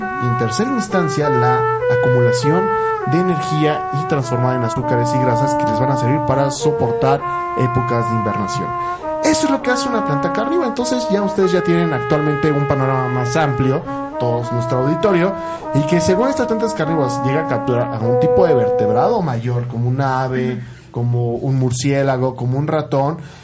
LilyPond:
\new Staff \with { instrumentName = "trombone" } { \time 4/4 \tempo 4 = 100 fis'4. g'8 a'4 b'4 | a'4 fis'2 e'4 | d'2. ais4 | f'2. dis'4 |
cis'2 dis'4 gis'4~ | gis'2. cis'8 dis'8 | e'2 dis'2 | cis'2 b2 | }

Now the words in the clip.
y en tercera instancia la acumulación de energía y transformada en azúcares y grasas que les van a servir para soportar épocas de invernación. Eso es lo que hace una planta carnívora. Entonces ya ustedes ya tienen actualmente un panorama más amplio, todos nuestro auditorio, y que según estas plantas carnívoras llega a capturar a un tipo de vertebrado mayor, como un ave, como un murciélago, como un ratón,